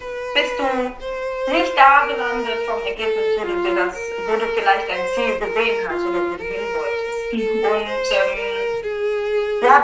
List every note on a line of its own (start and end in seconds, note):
0.00 0.98 B4
0.99 1.98 C5
1.98 2.96 A#4
2.96 3.43 A4
3.43 3.92 F4
3.94 4.92 A#4
4.92 5.41 C5
5.42 5.89 A#4
5.89 6.38 F4
6.38 7.36 A#4
7.36 7.85 A4
7.86 8.35 C5
8.35 8.83 A#4
8.83 9.81 G#4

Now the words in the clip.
bist du nicht da gelandet vom Ergebnis, wo du dir das, wo du vielleicht dein Ziel gesehen hast oder wo du hin wolltest. Mhm. Und ähm, ja,